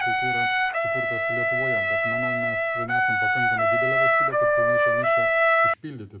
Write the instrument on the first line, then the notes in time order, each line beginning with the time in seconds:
trumpet
0.00 F#5
0.73 E5
2.88 F#5
3.58 E5
4.31 D5
5.03 E5